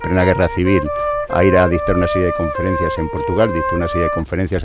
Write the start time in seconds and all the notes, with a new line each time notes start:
0.00 A#4
0.64 C5
0.84 D5
1.28 C5
1.70 D5
2.54 C5
2.96 A#4
3.38 C5
3.79 D5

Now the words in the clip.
plena guerra civil a ir a dictar una serie de conferencias en Portugal, dictó una serie de conferencias